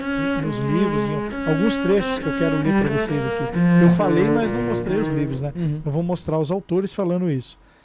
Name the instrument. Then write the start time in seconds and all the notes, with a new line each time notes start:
cello
0.00 C#4
0.43 G#3
1.31 C#4
1.98 C4
2.21 C#4
2.65 G3
2.87 A3
3.09 A#3
3.54 F3
3.97 D3
4.41 A#2
4.87 D#3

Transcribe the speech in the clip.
nos livros, em alguns trechos que eu quero ler para vocês aqui. Porque eu Tá. falei, mas não mostrei os livros, né? Uhum. Eu vou mostrar os autores falando isso.